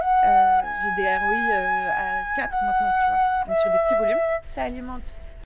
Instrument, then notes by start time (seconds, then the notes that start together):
flute
0.00 F#5
0.61 G#5
2.50 F#5
3.47 E5